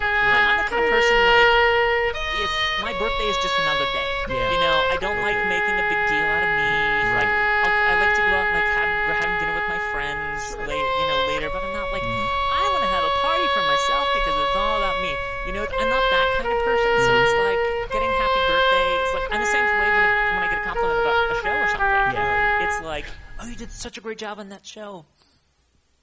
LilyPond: \new Staff \with { instrumentName = "oboe" } { \time 4/4 \tempo 4 = 84 gis'4 ais'2 dis''4 | cis''2 c''4 gis'4~ | gis'1~ | gis'2. c''4 |
cis''1~ | cis''2 c''4 ais'4~ | ais'4 c''2 gis'4~ | gis'4 ais'4 gis'8 g'8 gis'4 | }